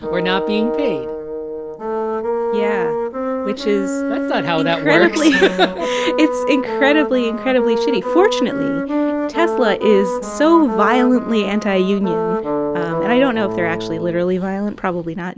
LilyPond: \new Staff \with { instrumentName = "bassoon" } { \time 4/4 \tempo 4 = 135 dis1 | a4 ais2 c'4 | cis'2. a8 gis8 | fis4 b2 a4 |
gis4 ais4 b4 cis'4 | d'4 a4 b4 gis4 | a4 gis2 a4 | d4 e4 a,2 | }